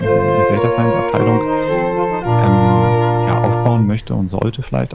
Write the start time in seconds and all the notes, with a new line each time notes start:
0.00 A3 F4 C5
0.55 A#3 A#4 C#5
1.12 D#3 F#4 C5
1.41 D#4
1.67 F3 C4 A4
1.93 F4
2.07 D#4
2.21 A#2 D4 F4 A#4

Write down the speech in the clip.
nicht unbedingt eine Data Science Abteilung ähm, ja, aufbauen möchte und sollte vielleicht